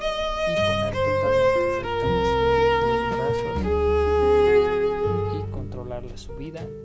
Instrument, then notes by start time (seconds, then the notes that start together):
violin
0.00 D#5
0.93 C5
1.82 A#4
3.62 G#4